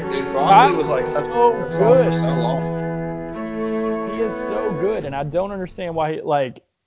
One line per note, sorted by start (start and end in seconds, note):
0.00 0.40 F#3
0.00 0.83 C#4
0.00 1.67 F#4
0.00 1.67 A4
0.40 0.82 E3
0.83 1.69 D#3
0.83 3.33 B3
1.68 3.34 E3
1.68 5.03 E4
1.68 3.35 G#4
3.34 5.00 A3
3.34 4.17 A3
3.34 5.02 C#5
4.17 5.00 B3